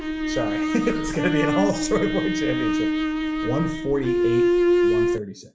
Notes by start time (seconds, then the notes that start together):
0.00 D#4
1.16 D4
1.73 D#4
4.03 F4